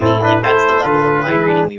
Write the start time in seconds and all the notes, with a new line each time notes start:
0.00 A2 C4 E4 A4
0.21 D4 B4
0.39 A3 E4 A4 C5
0.83 D3 F4 B4
1.26 E3 E4 G#4
1.47 D4